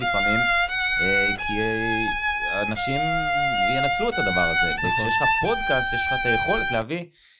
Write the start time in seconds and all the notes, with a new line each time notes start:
0.00 F5
0.68 F#5
1.38 G#5
2.75 F5
4.11 F#5
4.77 A5
5.44 G5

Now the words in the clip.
לפעמים כי uh, אנשים ינצלו את הדבר הזה נכון. וכשיש לך פודקאסט יש לך את היכולת להביא